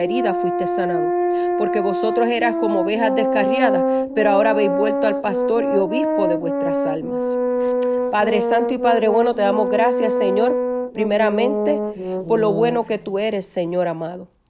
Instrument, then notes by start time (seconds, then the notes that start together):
horn
0.00 F4
2.34 E4
2.92 C4
4.08 C#4
5.25 B3
5.53 C#4
5.81 D#4
6.40 C#4
7.00 B3
8.17 A#3
8.75 B3
9.02 A#3
9.33 B3
10.94 A3
11.10 G#3
11.95 F#3
12.23 E3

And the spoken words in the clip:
herida fuiste sanado. Porque vosotros eras como ovejas descarriadas, pero ahora habéis vuelto al pastor y obispo de vuestras almas. Padre Santo y Padre bueno, te damos gracias, Señor, primeramente por lo bueno que tú eres, Señor amado.